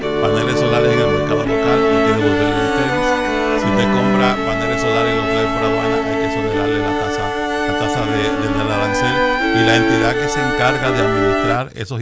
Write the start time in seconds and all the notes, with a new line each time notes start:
0.00 D3 A3 F#4 D5
1.42 A3 C#4 A4 E5
2.18 D4 F#5
2.53 C#4
2.88 B3 B4
3.26 A3
3.60 G3 E5
4.34 A3 C#4 A4
6.52 D4 F#5
7.98 C#4
8.68 B3 B4 G5
9.39 C#4 E4 A4
10.12 D4 F#5
10.82 G4 E5